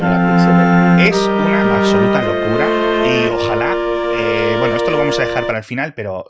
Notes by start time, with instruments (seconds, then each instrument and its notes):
0.00 cello F3, clarinet C4 F5, oboe A4
1.08 cello G3, clarinet G4 D#5, oboe A#4
2.21 cello A3, clarinet F4, oboe C5
3.30 cello A#3, oboe A#4, clarinet D5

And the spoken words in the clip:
megapíxeles. Es una mm. absoluta locura y ojalá, eh, bueno, esto lo vamos a dejar para el final, pero,